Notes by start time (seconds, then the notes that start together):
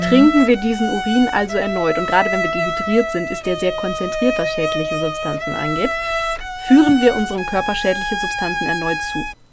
0.00 E5
0.52 F#5
1.48 E5
3.43 D#5
5.39 E5
6.40 F#5
7.37 G#5